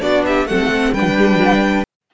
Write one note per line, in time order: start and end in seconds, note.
0.00 0.45 B3
0.00 0.46 D4
0.00 0.25 F#4
0.00 0.23 D5
0.26 0.48 G4
0.26 0.47 E5
0.45 0.91 A3
0.45 0.96 C4
0.45 0.93 A4
0.45 0.93 F#5
0.92 1.84 G3
0.92 1.84 D4
0.92 1.84 B4
0.92 1.84 G5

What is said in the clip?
Så kunne Orkla kommet inn der